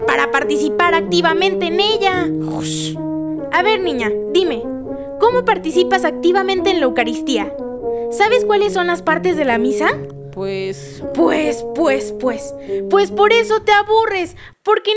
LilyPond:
\new Staff \with { instrumentName = "tuba" } { \time 4/4 \tempo 4 = 142 ais4 gis4 g8 f8 g4 | gis8 ais8 dis2 dis'4 | cis'8 b8 ais8 gis4 ais8 c'8 cis'8~ | cis'8 fis4 b2 e'8~ |
e'8 dis'4 cis'8 b8 ais4 gis8~ | gis8 fis4 f8 fis8 gis4 cis8~ | cis2 cis'8 c'8 ais4 | gis4 cis'4 g4 gis4 | }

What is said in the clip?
para participar activamente en ella. A ver, niña, dime, ¿cómo participas activamente en la Eucaristía? ¿Sabes cuáles son las partes de la misa? Pues... Pues, pues, pues. Pues por eso te aburres, porque